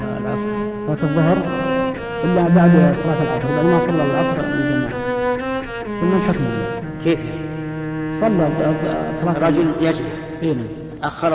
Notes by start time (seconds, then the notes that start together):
0.00 G#3
0.98 C#4
1.45 C4
1.97 A#3
2.45 F3
2.94 A#3
3.41 B3
3.89 C4
4.39 D4
4.91 B3
5.39 C4
5.64 A#3
5.85 G#3
6.35 A#3
6.82 D#3